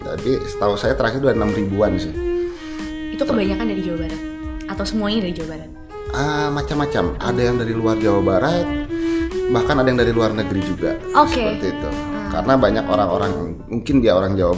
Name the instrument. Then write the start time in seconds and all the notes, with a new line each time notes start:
viola
0.00 G#4
1.27 A#4
1.70 D#4
2.13 F4
2.55 D#4
5.89 G#4
6.73 A4
7.21 F#4
7.63 E4
8.46 D4
8.88 E4
9.30 F#4
9.72 G4
9.92 F#4
10.12 E4
10.36 C#4
10.54 D4
10.78 E4
11.00 F#4
11.21 E4
11.42 D4
12.66 C#4
13.09 A3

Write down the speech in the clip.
Tapi setahu saya terakhir udah enam ribuan sih. Itu kebanyakan dari Jawa Barat? Atau semuanya dari Jawa Barat? Ah macam-macam. Ada yang dari luar Jawa Barat bahkan ada yang dari luar negeri juga okay. seperti itu hmm. karena banyak orang-orang mungkin dia orang Jawa